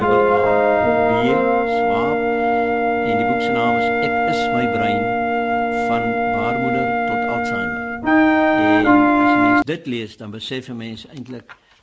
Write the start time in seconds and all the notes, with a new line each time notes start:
0.00 G#3 F4 C5 F5
0.44 D#4
0.83 A#3 A#4
1.25 C4
1.65 D4
8.02 D#4 G5
8.83 D4 F4 F5